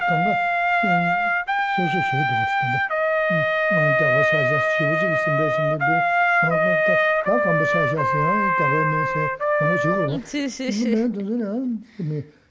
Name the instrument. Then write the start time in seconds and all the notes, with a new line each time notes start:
trumpet
0.00 F5
1.47 G5
2.89 D#5
5.79 F5
6.50 D#5
7.24 D5
7.97 C5
9.39 D5